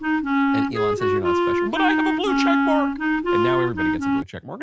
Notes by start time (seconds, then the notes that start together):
0.00 D#4
0.22 C#4
0.72 G#4
0.97 F#4
1.21 F4
1.72 D#4
2.23 C#4
2.96 D#4
3.22 F4
3.73 D#4
3.97 C#4